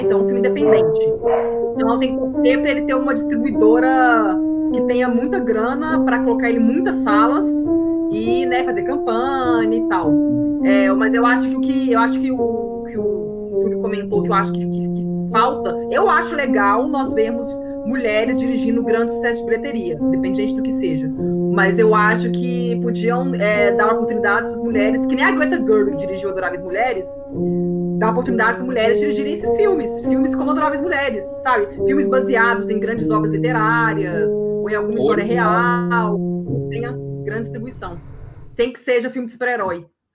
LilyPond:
\new Staff \with { instrumentName = "tuba" } { \time 4/4 \tempo 4 = 51 g8 a8 ais8 c'8 d'4 dis'4 | b4 c'4 d'8 e'8 f'4 | e'8 d'8 c'4. ais8 gis8 g8 | f4 ais4 c'8 cis'4 c'8 |
ais4 c'4 f2 | ais4 c'4 cis'4~ cis'16 f8. | fis8 gis8 ais8 c'8 cis'4 g4 | dis4 gis4 f4 cis4 | }